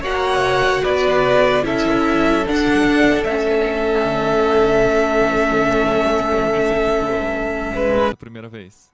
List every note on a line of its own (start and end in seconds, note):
0.00 0.82 A#3
0.00 1.62 F#4
0.00 0.81 C#5
0.00 0.83 F#5
0.83 1.64 B3
0.83 1.64 B4
0.83 1.65 D5
1.62 2.45 C#4
1.62 2.43 E4
1.62 7.72 A4
1.62 2.47 E5
2.46 3.27 D4
2.46 3.25 D4
2.46 3.23 F#5
3.23 7.71 A3
3.23 8.12 C#4
3.23 8.10 E5
7.75 8.12 G#3
7.75 8.12 B4